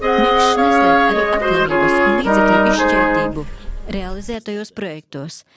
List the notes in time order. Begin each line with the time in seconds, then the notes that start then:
0.00 C4 G#4 D#5 F#5
0.56 C#4 C#5 F5
1.10 G#3 D#5
1.40 F#4 C5
1.67 C#3 F4 G#4 C#5
2.23 G3 D#4 A#4 D#5
2.77 G#3 G#4 C5